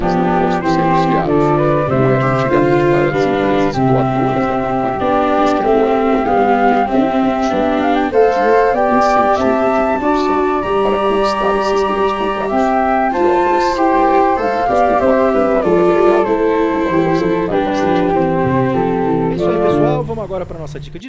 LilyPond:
<<
  \new Staff \with { instrumentName = "flute" } { \time 4/4 \tempo 4 = 96 g'4 c''4 d''4 e''4 | f''2 e''2 | d''4 e''4 f''4 e''4~ | e''8 f''16 g''16 f''4 g''4 a''4~ |
a''4 ais''2. | g''4 a''4 g''4 f''4 | e''4 d''4 c''2 | b'4 c''4 a'4 d''4 | }
  \new Staff \with { instrumentName = "flute" } { \time 4/4 d'4 g'4 a'8 b'8 c''4~ | c''4 b'4 g'2~ | g'1~ | g'4 c''4 d''4 e''4 |
d''1 | e''4 c''2~ c''8 d''8 | c''8 b'8 a'2 g'8 a'8 | g'2. f'4 | }
  \new Staff \with { instrumentName = "viola" } { \time 4/4 b4 c'4 f4 g8 g'8 | f'4 d'4 c'2 | d'4 c'4 b4 c'4 | d'4 a'4 g'2 |
fis'4 g'2.~ | g'4 f'4 g'4 a'8 g'8~ | g'4 f'4 e'2 | d'4 c'2 a4 | }
  \new Staff \with { instrumentName = "tuba" } { \time 4/4 f4 e4 d4 c4 | d4 g4 c4 c'4 | b4 a4 g4 c'4 | b4 a4 b4 c'4 |
d'4 g2. | c'4 f'4 e'4 a8 b8 | c'4 f8 g8 a4 e8 f8 | g8 f8 e8 c8 f8 e8 f8 d8 | }
>>